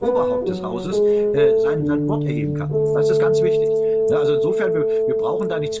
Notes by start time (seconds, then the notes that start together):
0.01 B3
0.45 F#3
0.90 G#3
1.35 A3
1.79 D3
2.71 A3